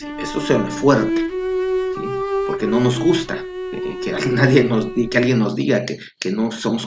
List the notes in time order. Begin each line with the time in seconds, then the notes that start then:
0.00 D4
0.96 E4
1.29 F#4
1.94 G4
2.60 F#4
2.95 E4
3.25 F#4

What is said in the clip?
Eso se me fuerte, ¿sí? porque no nos gusta que, nadie nos, que alguien nos diga que, que no somos